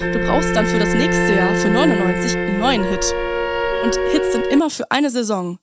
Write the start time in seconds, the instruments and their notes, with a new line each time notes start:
0.00 cello F3, viola F4, oboe A4, clarinet C5
2.74 cello A#3, oboe A#4, clarinet C#5
3.70 viola F#4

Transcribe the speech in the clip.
Du brauchst dann für das nächste Jahr, für 99, einen neuen Hit. Und Hits sind immer für eine Saison.